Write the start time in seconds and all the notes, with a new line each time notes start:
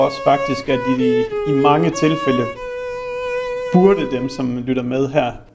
0.00 C#5
0.68 B4
0.98 A4
1.30 G#4
1.92 C#5
2.55 B4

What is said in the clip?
også faktisk, at i, i mange tilfælde burde dem, som lytter med her,